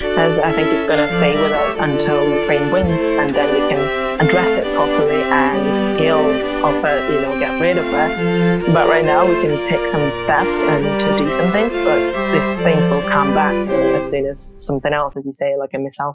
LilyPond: <<
  \new Staff \with { instrumentName = "violin" } { \time 4/4 \tempo 4 = 136 d''4 e''4 f''4 e''4 | d''2~ d''8 c''4 d''8~ | d''8 e''4 f''4 d''4 e''8~ | e''8 d''2. e''8~ |
e''8 g''4 f''2 d''8~ | d''8 c''4 d''2 ais'8~ | ais'8 d''4 e''4 f''4 e''8~ | e''8 d''2~ d''8 c''4 | }
  \new Staff \with { instrumentName = "violin" } { \time 4/4 a'2~ a'8 d''4 cis''8 | a'2.~ a'8 g'8~ | g'4. a'4 g'4.~ | g'1~ |
g'4. f'4 a'4 ais'8~ | ais'8 c''4 ais'2 f'8~ | f'8 ais'4 c''2~ c''8~ | c''2 b'4 g'4 | }
  \new Staff \with { instrumentName = "viola" } { \time 4/4 fis'4 e'4 d'8 a'8 ais'8 a'16 g'16 | f'2~ f'8 e'4 d'8~ | d'8 c'2 d'4 c'8~ | c'8 b4 c'4 d'4 c'8~ |
c'2~ c'8 f'4.~ | f'2.~ f'8 d'8~ | d'8 g'2 f'4 g'8~ | g'8 a'4 g'4 f'8 e'4 | }
  \new Staff \with { instrumentName = "cello" } { \time 4/4 d'4 cis'4 d'8 f8 g8 a8 | d4. d'4 a4 b8~ | b8 c'4 a4 b4 c'8~ | c'8 g4 a4 b4 c'8~ |
c'4. a4 f4 ais8~ | ais8 a4 ais4 ais,4 ais8 | a8 g4 c'8 b8 a4 g8~ | g8 f4 g4. c4 | }
>>